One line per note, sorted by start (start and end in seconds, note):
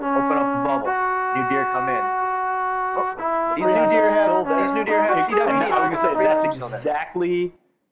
0.00 0.85 C#4
0.85 3.17 F#4
3.18 3.60 E4
3.60 4.44 D#4
4.44 4.86 C#4
4.88 5.08 D#4
5.08 5.29 F#4
5.31 5.45 G#4
5.45 5.67 C#4
5.71 5.92 F#4
5.93 6.14 E4
6.14 6.56 D#4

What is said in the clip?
Open up the bubble. New deer come in. Oh, The these new deer have these new deer have And CWD. that- I was going to say that's prions are still there. exactly